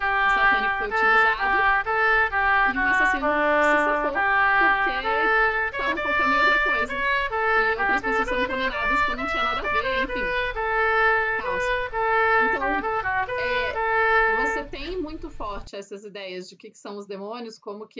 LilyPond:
\new Staff \with { instrumentName = "oboe" } { \time 4/4 \tempo 4 = 131 g'2 a'4 g'4 | a'4 g'4 fis'4 d'4~ | d'4 g'2 a'4~ | a'8 cis''8 d''2 cis''4 |
a'4 g'8 a'8 b'8 c''8 d''4 | e''4 d''8 c''8 b'4 a'4~ | a'4 b'4 a'4. g'8 | a'8 fis'8 b'4 a'2 | }